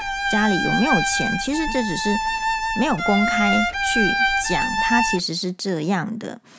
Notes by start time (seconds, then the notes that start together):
0.00 G5
1.52 A5
2.97 F5
3.73 G5
4.44 A5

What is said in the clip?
家里有没有钱。其实这只是没有公开去讲，他其实是这样的。